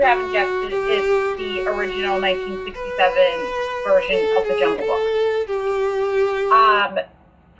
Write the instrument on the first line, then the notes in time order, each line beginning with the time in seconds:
violin
0.02 F#4
0.69 G4
1.37 F#4
2.74 B4
4.10 A4
4.44 G#4
4.79 A4
5.47 G4